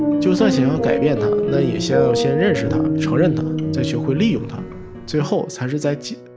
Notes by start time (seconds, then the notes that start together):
0.00 D4
0.38 C4
0.78 A#3
1.16 G#3
1.53 F3
1.90 A#3
2.66 D#3